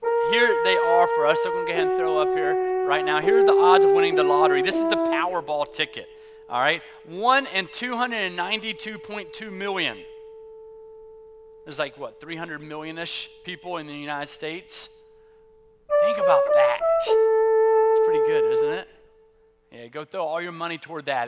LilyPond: \new Staff \with { instrumentName = "horn" } { \time 4/4 \tempo 4 = 102 ais'2. fis'4~ | fis'4. g'4. fis'4 | e'4 a'2.~ | a'1~ |
a'1~ | a'1~ | a'2. d''8 cis''8 | d''8 e''8 a'2. | }